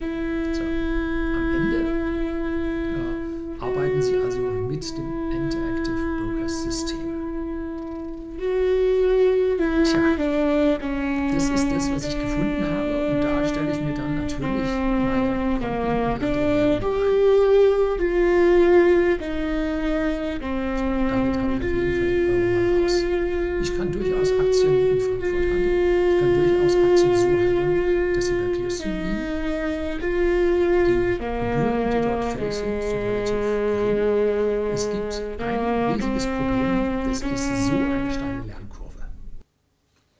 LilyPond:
\new Staff \with { instrumentName = "viola" } { \time 4/4 \tempo 4 = 50 e'2. fis'4 | e'2. fis'4 | e'8 d'8 cis'4 d'2 | c'4 ais8 d'8 g'4 f'4 |
dis'4 c'4 f'2 | fis'4 f'2. | dis'4 f'4 ais4 gis4~ | gis4. ais8 c'4 cis'4 | }